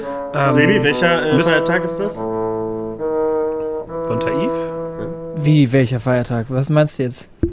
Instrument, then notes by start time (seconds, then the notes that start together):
bassoon
0.00 C#3
0.42 D3
0.85 B2
1.27 E3
2.14 A2
2.98 D#3
3.87 E3